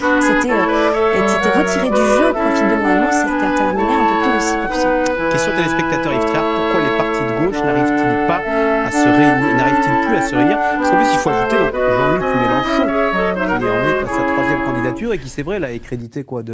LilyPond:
<<
  \new Staff \with { instrumentName = "flute" } { \time 4/4 \tempo 4 = 128 b'4 cis''8 d''8 e''4 fis''8 e''8 | d''4 e''4 fis''4 gis''4 | a''4 fis''2 gis''4~ | gis''4 e''2. |
fis''2 e''4 fis''4 | a''4. g''8 fis''4 g''4 | fis''8 e''8 dis''4 gis''4 e''4 | dis''8 e''16 fis''16 dis''4 cis''2 | }
  \new Staff \with { instrumentName = "oboe" } { \time 4/4 fis'8 gis'8 a'8 b'8 cis''2 | b'4 a'2 b'4 | cis''2 b'2~ | b'4 cis''2. |
a'1~ | a'2. g'4 | c''4 b'4 dis''4. cis''8~ | cis''8 c''16 ais'16 c''4 gis'2 | }
  \new Staff \with { instrumentName = "clarinet" } { \time 4/4 d'4 e'4 a'4 ais'4 | fis'4 e'4 d'2 | e'2 dis'4 e'4~ | e'1 |
d'2 cis'4 d'4 | e'8 d'8 e'4 d'2 | a'8 g'8 fis'4. dis'8 e'8 gis'8 | a'8 dis'8 gis'8 fis'8 e'2 | }
  \new Staff \with { instrumentName = "bassoon" } { \time 4/4 b4 a4. g8 fis4 | b4 cis'4 d'4 b4 | a2 b4 e4~ | e4 a2. |
d2 a4 d'4 | cis'2 d'4 b4 | a4 b4 c'4 cis'4 | fis4 gis4 cis2 | }
>>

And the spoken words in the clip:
s'était euh, retiré du jeu au profit de Benoît Hamon. Ça s'était terminé un peu plus de 6%. Question téléspectateur Yves Tréhard, pourquoi les partis de gauche n'arrivent-ils pas à se réunir, n'arrivent-ils plus à se réunir? Parce qu'en plus, il faut ajouter donc Jean-Luc Mélenchon, qui en est à sa troisième candidature et qui, c'est vrai, l'a écrédité quoi, de